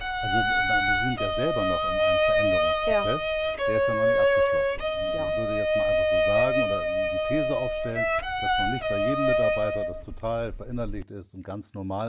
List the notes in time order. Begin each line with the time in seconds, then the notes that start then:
0.00 F#5
1.17 D#5
3.58 C#5
4.79 D#5
7.94 E5
8.22 F#5
8.81 D#5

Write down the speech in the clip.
Also wir sind ja selber noch in einem Veränderungsprozess, ja. der ist ja noch nicht abgeschlossen. Ja. Ich würde jetzt mal einfach so sagen oder die These aufstellen, dass noch nicht bei jedem Mitarbeiter das total verinnerlicht ist und ganz normal.